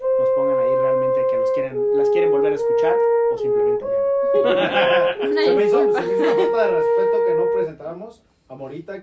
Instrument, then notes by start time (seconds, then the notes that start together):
horn
0.00 C5
1.71 G#4
2.56 A#4
3.37 G#4
3.81 C#5
4.70 C5
5.15 G#4
5.99 A#4